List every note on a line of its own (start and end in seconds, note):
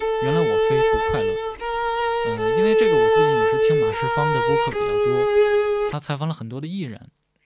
0.00 1.55 A4
1.59 2.37 A#4
2.37 3.93 A4
3.93 4.72 A#4
4.72 5.91 G#4